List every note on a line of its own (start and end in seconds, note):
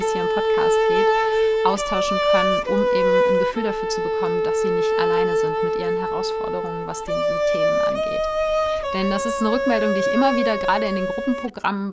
0.00 1.76 A4
1.76 2.65 D5
2.65 3.53 B4
3.54 7.07 A4
7.07 7.94 D5
7.94 8.82 D#5
8.82 11.47 C#5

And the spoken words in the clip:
es hier im Podcast geht, austauschen können, um eben ein Gefühl dafür zu bekommen, dass sie nicht alleine sind mit ihren Herausforderungen, was diese Themen angeht. Denn das ist eine Rückmeldung, die ich immer wieder gerade in den Gruppenprogrammen